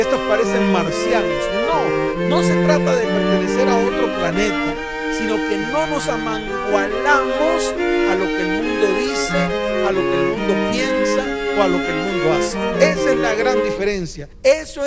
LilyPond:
<<
  \new Staff \with { instrumentName = "violin" } { \time 4/4 \tempo 4 = 139 dis''2. d''4 | c''2. d''4 | ais'4 dis''4 f''4 g''4~ | g''1 |
dis''2 f''4 g''4 | gis''4 f''4 dis''4 cis''4 | dis''4 c''4 f''2~ | f''4 dis''8 cis''8 c''8 cis''8 c''4 | }
  \new Staff \with { instrumentName = "violin" } { \time 4/4 c''4 ais'4 c''4. ais'8~ | ais'4 a'2. | g'4. c''8 ais'2~ | ais'2. g'4 |
c''2 ais'2 | gis'4. cis''8 c''4 gis'4 | ais'4 gis'2. | cis''8 c''8 ais'8 gis'8 g'4 gis'4 | }
  \new Staff \with { instrumentName = "viola" } { \time 4/4 g'2 f'4. g'16 gis'16 | g'4 f'2 d'4~ | d'4 dis'8 gis'8 d'4 dis'4~ | dis'2. g'8 d'8 |
g'4 gis'4 f'4 dis'4~ | dis'4 cis'8 gis'4 fis'8 f'4 | dis'2 cis'4. dis'8 | f'4 ais4 dis'2 | }
  \new Staff \with { instrumentName = "cello" } { \time 4/4 c'4 g4 a4 ais4 | dis4 f2 fis4 | g4 c'4 ais4 dis'4~ | dis'4 dis2 b4 |
c'2 d'4 dis'4 | c'4 cis'8 f8 gis4 cis4 | g4 gis4 cis'4. c'8 | ais8 gis8 g8 f8 dis4 gis4 | }
>>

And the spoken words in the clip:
estos parecen marcianos. No, no se trata de pertenecer a otro planeta, sino que no nos amangualamos a lo que el mundo dice, a lo que el mundo piensa o a lo que el mundo hace. Esa es la gran diferencia. Eso